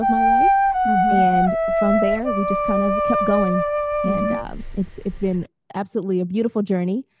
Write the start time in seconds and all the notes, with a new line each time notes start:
0.00 G5
0.72 F#5
1.46 E5
2.24 D5